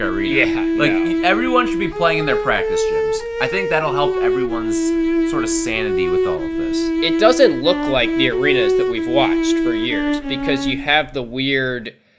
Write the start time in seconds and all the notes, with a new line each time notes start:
0.00 E4
1.91 G#4
2.56 A4
3.19 A#4
3.85 F#4
4.48 E4
5.74 F#4
6.38 E4
7.64 D4
8.02 E4
8.30 F#4
8.95 E4
9.89 D4
10.22 C#4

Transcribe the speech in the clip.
Arena. Yeah, like no. everyone should be playing in their practice gyms. I think that'll help everyone's sort of sanity with all of this. It doesn't look like the arenas that we've watched for years because you have the weird,